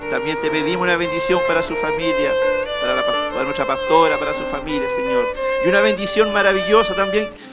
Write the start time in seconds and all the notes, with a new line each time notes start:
0.00 A#4
1.00 C5
1.69 A#4
1.99 C5
2.65 D5
3.30 C5
4.67 B4
5.35 C5
5.97 D5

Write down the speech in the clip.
También te pedimos una bendición para su familia, para, nuestra pastora, para su familia, Señor. Y una bendición maravillosa también